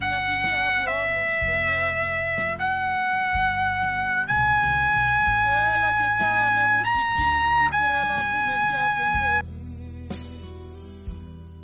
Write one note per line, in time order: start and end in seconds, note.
0.01 0.86 F#5
0.86 2.58 E5
2.58 4.27 F#5
4.27 6.84 G#5
6.84 7.69 A#5
7.71 9.41 G#5